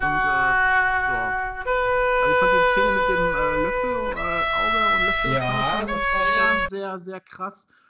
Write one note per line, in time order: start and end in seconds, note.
0.00 1.65 F#4
1.65 4.15 B4
4.15 5.40 E5
5.40 5.81 D#5
5.87 6.69 C#5